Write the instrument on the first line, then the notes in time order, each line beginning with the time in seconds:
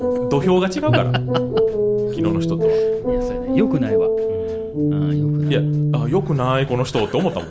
tuba
0.00 B3
0.41 F#3
0.87 B2
1.27 B3
1.52 A3
1.71 G#3
2.16 E3
2.58 A3
3.04 B3
3.46 C4
3.88 A3
4.73 D3